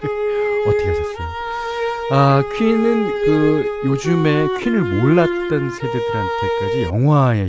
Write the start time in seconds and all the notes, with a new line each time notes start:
0.00 G#4
1.14 A#4
2.31 G#4
4.04 F#4
4.64 F4
5.78 A#4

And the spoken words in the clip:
어떻게 하셨어요? 아, 퀸은 그 요즘에 퀸을 몰랐던 세대들한테까지 영화의